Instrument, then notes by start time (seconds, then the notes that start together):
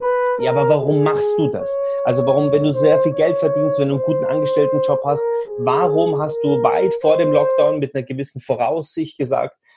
horn
0.00 B4
0.38 A#4
0.78 G#4
1.57 C#5
2.73 C5
3.11 C#5
3.89 C5
5.06 A#4
5.45 G#4
6.25 A#4
7.01 C5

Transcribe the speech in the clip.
ja, aber warum machst du das? Also warum, wenn du sehr viel Geld verdienst, wenn du einen guten Angestelltenjob hast, warum hast du weit vor dem Lockdown mit einer gewissen Voraussicht gesagt,